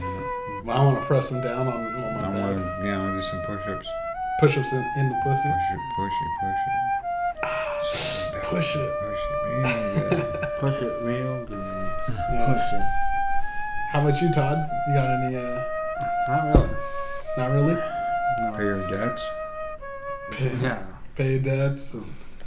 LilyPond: \new Staff \with { instrumentName = "flute" } { \time 4/4 \tempo 4 = 94 b'4 cis''4 e''2 | dis''2 e''8 fis''8 gis''4 | g''4 ais''4 g''4 f''8 dis''8 | d''8 dis''8 d''2.~ |
d''2 dis''4 f''4 | g''4 gis''4 fis''4 f''4 | dis''4 f''4 cis''4 dis''4 | f''4 dis''2 cis''4 | }